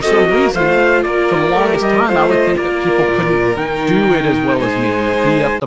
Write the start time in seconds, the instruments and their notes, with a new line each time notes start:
0.00 cello C4, viola F#4, violin A4, trumpet D#5
0.29 cello A#3, violin A#4
0.53 cello A3, viola F4, violin C5, trumpet F5
1.02 cello A#3, violin A#4, trumpet D5
1.53 cello A3, viola G4
1.79 cello G3, trumpet D#5
2.03 cello A3, viola F4, violin C5, trumpet F5
2.29 trumpet D#5
2.56 cello A#3, violin A#4, trumpet D5
3.08 cello A#2
3.56 cello D#3, viola D#4, trumpet G5
4.58 cello G#3, violin C5, trumpet G#5